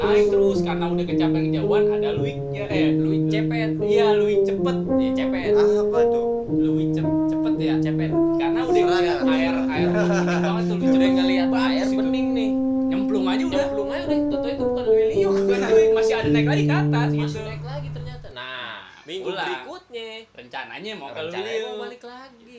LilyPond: \new Staff \with { instrumentName = "tuba" } { \time 4/4 \tempo 4 = 111 gis8 g8 f4 dis4 gis4 | cis4 dis2 gis4 | g8 f8 c'4 gis4 ais4 | dis4 dis'4 dis4 e'4 |
f'4 c'4 f2 | c'1~ | c'4 cis'4 d'8 cis'8 b8 a8 | g4 a4 d2 | }